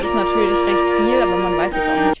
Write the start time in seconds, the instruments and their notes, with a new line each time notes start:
0.00 cello A#3, viola F4, flute D5 A#5
1.71 cello D#4, viola D#4, flute A#4 G5
1.96 viola D4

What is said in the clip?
ist natürlich recht viel, aber man weiß jetzt auch nicht,